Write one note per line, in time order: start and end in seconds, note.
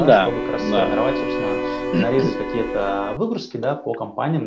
0.00 2.11 B2
0.00 3.17 D4
0.00 3.17 F#4
0.00 3.17 B4
2.14 3.17 B3